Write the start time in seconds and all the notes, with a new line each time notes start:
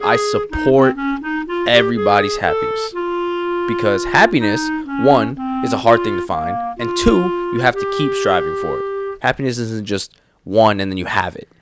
0.00 G#4
0.49 D#4
0.74 C4
0.94 C#4
1.21 D#4
1.46 F4
1.72 G4
1.93 G#4
2.43 A4
2.92 F4
4.37 D#4
4.83 C#4
5.34 C4
5.83 F4
6.27 A#3
6.76 F4
7.72 G4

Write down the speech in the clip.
I support everybody's happiness because happiness, one, is a hard thing to find, and two, you have to keep striving for it. Happiness isn't just one and then you have it.